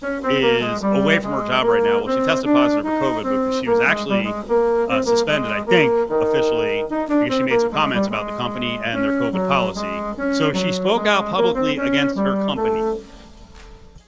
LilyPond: \new Staff \with { instrumentName = "bassoon" } { \time 4/4 \tempo 4 = 148 cis'8 c'8 ais8 gis8 g4 gis4 | ais4 c'4 d'4 dis'4 | c'4 ais8 gis8 g8 gis8 ais4 | c'8 ais8 gis4 ais4 dis4~ |
dis4 dis'8 d'8 c'8 ais8 gis8 g8 | gis2 cis'4 fis4 | gis4 cis'4 fis4 gis4 | ais8 c'8 cis'4 g4 a4 | }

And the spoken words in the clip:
is away from her job right now. Well, she tested positive for COVID, but she was actually uh, suspended, I think, officially because she made some comments about the company and their COVID policy. So she spoke out publicly against her company.